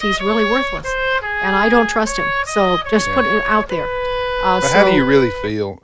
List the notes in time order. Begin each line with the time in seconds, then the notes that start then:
0.00 D#5
0.19 C#5
0.83 C5
1.21 G#4
2.05 C#5
2.45 D#5
2.84 C#5
3.69 B4